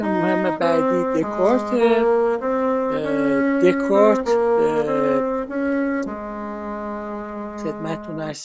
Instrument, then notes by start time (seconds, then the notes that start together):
bassoon
0.02 D#4
0.60 C4
1.21 G#3
1.78 A#3
2.40 C4
3.03 C#4
3.93 C4
4.24 A#3
4.85 C4
5.48 C#4
6.05 G#3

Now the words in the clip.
مهم بعدی دکارت دکارت خدمتتون عرض